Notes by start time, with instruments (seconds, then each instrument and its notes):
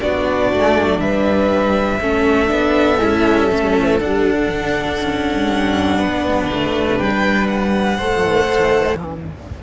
0.00 cello B3, viola D4, violin F#4 D5
0.52 cello A3
0.99 cello G3, violin B4 E5
2.00 cello A3, viola C#4, violin A4
2.47 cello B3, viola D4
2.99 cello C#4, viola E4
3.50 cello A3, viola C#4
3.99 viola D4, cello D4, violin F#5
5.00 cello C#4
5.98 cello B3, violin B4
6.53 cello A3
6.98 cello G3, violin G5
7.47 violin F#5
7.96 cello A3, viola A4, violin C5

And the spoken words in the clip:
Um, and then I was going to go to eat, and then I was like, no, I don't need to eat. I'll wait till I get home.